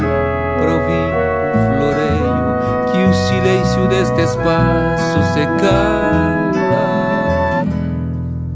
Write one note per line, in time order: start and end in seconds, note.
0.00 0.55 C#4
0.00 1.09 G#4
0.00 2.18 C#5
0.00 2.19 E5
0.55 1.09 B3
1.10 2.18 A#3
1.10 4.36 F#4
2.18 3.27 B3
2.18 6.55 B4
2.18 4.38 D#5
3.27 4.36 B2
4.36 5.45 E3
4.36 7.63 E4
4.36 6.54 G#5
5.45 6.00 E4
6.01 6.54 D#4
6.54 7.63 C#4
6.54 7.64 C#5
6.54 7.63 A5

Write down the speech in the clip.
para ouvir o floreio, que o silêncio deste espaço se cala